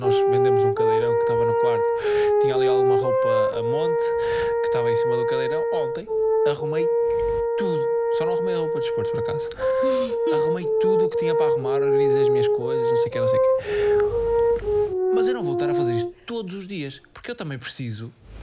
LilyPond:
\new Staff \with { instrumentName = "horn" } { \time 4/4 \tempo 4 = 119 g'4. a'8 ais'2 | gis'4 g'4 c''4 ais'4~ | ais'1 | a'4 ais'2.~ |
ais'2. c''4 | ais'4 a'4 ais'4 gis'4~ | gis'4 ais'4 c''4 gis'4 | ais'4 gis'8 fis'4 f'4. | }